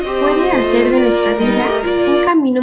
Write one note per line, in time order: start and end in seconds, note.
0.00 0.49 C4
0.00 0.46 G4
0.00 0.92 C5
0.00 0.92 D#5
0.46 0.93 A3
0.46 1.37 F4
0.92 1.38 A#3
0.92 2.28 A#4
0.92 1.38 D5
1.38 1.60 G3
1.38 1.65 D#4
1.38 1.84 D#5
1.60 1.83 A3
1.60 1.83 G4
1.83 2.28 A#3
1.83 2.28 F4
1.83 2.28 D5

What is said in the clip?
puede hacer de nuestra vida un camino